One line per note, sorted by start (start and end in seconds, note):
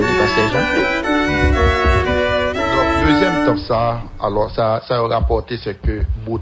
0.00 0.51 F#3
0.00 0.26 F#4
0.00 0.51 C#5
0.00 0.52 A5
0.28 0.49 E4
0.49 0.76 B3
0.49 0.74 D4
0.49 1.03 B4
0.49 1.03 G5
0.77 1.03 C#4
0.77 1.03 E4
1.03 1.55 D4
1.03 2.56 F#4
1.03 1.27 A4
1.03 1.52 F#5
1.27 1.52 B4
1.52 2.06 A#3
1.52 2.05 C#5
1.52 2.03 E5
2.05 2.55 B3
2.05 2.56 B4
2.05 2.53 D5
2.53 3.06 C#4
2.53 3.07 E4
2.53 3.59 A4
2.53 3.04 E5
3.05 3.57 D4
3.05 3.58 D4
3.05 3.56 F#5